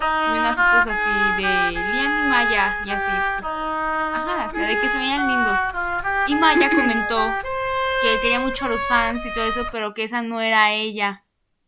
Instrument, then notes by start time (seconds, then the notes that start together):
oboe
0.00 D#4
0.56 F4
0.88 G#4
1.42 G4
1.74 G#4
2.87 G4
3.42 D#4
4.53 G#4
5.16 F#4
5.73 F4
6.03 G4
6.29 G#4
7.15 G4
7.43 C5
8.57 C#5
9.13 D#5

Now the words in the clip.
subió unas fotos así de Liam y Maya y así, pues, ajá, o sea, de que se veían lindos. Y Maya comentó que quería mucho a los fans y todo eso, pero que esa no era ella.